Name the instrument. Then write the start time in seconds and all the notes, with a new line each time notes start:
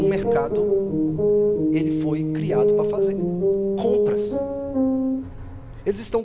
tuba
0.00 G3
0.24 A#3
0.49 G#3
0.67 G3
0.89 D#3
1.16 G#3
1.54 D#3
2.49 G#3
2.94 G3
3.17 F3
3.39 G3
3.84 G#3
4.31 C#4
4.73 C4